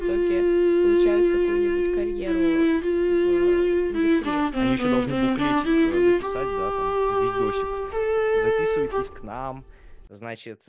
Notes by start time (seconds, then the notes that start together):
0.00 F4
2.26 E4
2.82 F4
3.94 E4
4.24 D4
4.53 C4
4.78 B3
5.09 C4
5.38 D4
5.64 E4
5.92 F4
6.21 G4
7.92 A4
8.91 G4